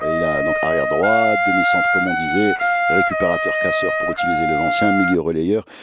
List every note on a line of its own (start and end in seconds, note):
0.00 1.03 D#5
1.03 2.06 F5
2.06 2.58 F#5
2.59 3.10 F5
3.10 4.14 D#5
4.17 5.14 F5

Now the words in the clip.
Et il a donc arrière droit, demi-centre, comme on disait, récupérateur, casseur pour utiliser les anciens, milieu relayeur.